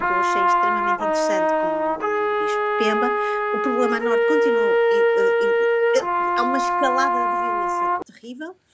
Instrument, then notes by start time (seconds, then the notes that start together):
trombone
0.00 F4
0.99 D#4
2.01 G#4
4.00 A#4
6.00 F4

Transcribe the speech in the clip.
que eu achei extremamente interessante com o Bispo de Pemba. O problema a norte continua. Há uma escalada de violência terrível